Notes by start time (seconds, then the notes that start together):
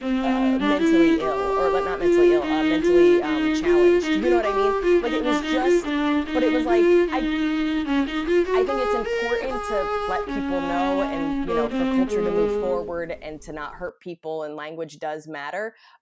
0.01 C4
0.60 D4
0.79 E4
1.20 G4
2.00 F4
2.42 D#4
2.82 F4
3.23 D#4
3.63 F4
4.02 D#4
4.22 F4
4.43 G4
4.82 F4
5.04 D#4
5.23 D4
5.43 D#4
5.62 F4
5.85 D4
6.26 D#4
6.67 F4
7.07 D#4
7.85 C#4
8.07 D#4
8.27 F4
8.45 F#4
8.67 G#4
9.05 A#4
9.49 G#4
10.27 C#4
11.47 A#3
11.70 C4
12.07 G#3